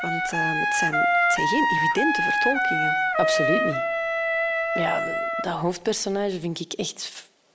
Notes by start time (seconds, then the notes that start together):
0.00 F#5
0.32 G#5
0.91 F5
1.36 A#5
1.95 G#5
2.54 F#5
3.14 D#5
3.71 E5